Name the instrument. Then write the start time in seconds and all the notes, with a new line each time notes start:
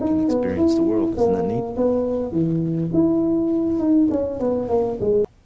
tuba
0.00 D#4
0.28 B3
0.56 E4
1.17 A#3
1.76 B3
2.31 E3
2.93 E4
3.79 D#4
4.10 C#4
4.39 B3
4.68 A#3
5.00 G#3